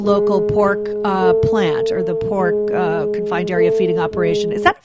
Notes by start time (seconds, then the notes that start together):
0.02 G#3
1.18 A3
2.34 G#3
3.52 A3
4.11 G#3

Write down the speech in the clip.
local pork uh, plant or the pork uh, confined area feeding operation. Is that